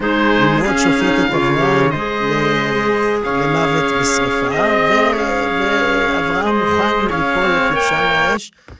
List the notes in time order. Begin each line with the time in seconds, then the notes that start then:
0.00 G#3 D#4 G#4 C5
0.63 C#4 F5
0.97 D#4
1.28 C#3 F4 C#5
1.58 G4
1.90 G#3 C5 D#5
1.96 G#4
3.23 C#4 C#5 F5
4.50 C4 D#5
5.12 C#4 C#5 F5
6.44 G#3 C5 D#5
7.09 C#4 C#5 F5
7.42 C4
7.73 A#3 A#4 G5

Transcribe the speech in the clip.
נמרוד שופט את אברהם למוות בשרפה, ו, ואברהם מוכן ליפול לכבשן האש,